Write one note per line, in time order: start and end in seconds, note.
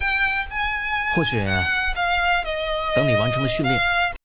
0.00 0.46 G5
0.50 1.45 G#5
1.45 1.94 F#5
1.95 2.44 F5
2.44 3.63 D#5
3.63 4.12 F5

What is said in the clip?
或许等你完成了训练，